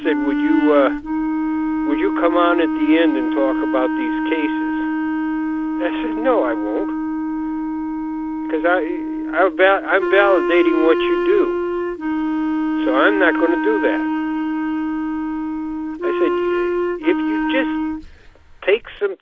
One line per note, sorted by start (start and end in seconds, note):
0.00 1.00 D4
1.01 9.99 D#4
9.99 11.96 F4
11.96 15.96 D#4
15.99 16.99 F4
16.99 17.99 D#4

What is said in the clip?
said, "Would you uh, would you come on at the end and talk about these cases?" I said, "No, I won't." Because I, I, I'm validating what you do. So I'm not going to do that. I said, if you just take some